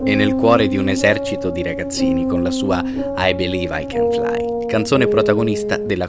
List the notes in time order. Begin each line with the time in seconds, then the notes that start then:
0.00 C4
0.97 C#4
1.96 C4
2.96 C#4
3.92 A#3
4.93 G#3